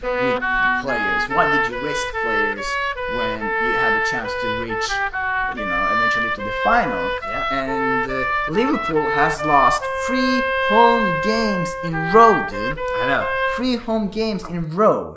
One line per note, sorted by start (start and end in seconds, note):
0.02 0.40 B3
0.40 0.83 F#4
0.87 1.29 G#4
1.29 1.71 A4
1.71 2.13 B4
2.13 2.56 A4
2.56 2.95 C#5
2.95 3.38 B4
3.40 4.23 A4
4.23 4.66 B4
4.68 4.88 A4
4.88 5.09 G4
5.12 5.55 F#4
5.56 6.37 D5
6.37 6.80 C5
6.81 7.21 B4
7.21 7.63 E5
7.66 8.08 A4
8.08 8.50 D5
8.53 8.72 A4
8.72 8.93 E5
8.94 9.36 A4
9.38 9.80 D5
9.80 11.92 C5
11.92 12.52 G4
12.52 12.73 C5
12.76 13.18 B4
13.19 13.62 C5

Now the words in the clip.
with the players? Why did you rest players when you had the chance to reach? You know, eventually to the final. Yeah. And uh, Liverpool has lost three home games in row, dude. I know. Three home games in row.